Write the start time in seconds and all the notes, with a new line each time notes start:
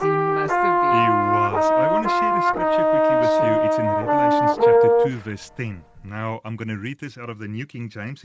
0.00 G4
0.49 F4
1.54 D#4
2.04 F4
2.55 D#4
4.05 D4
4.58 A#3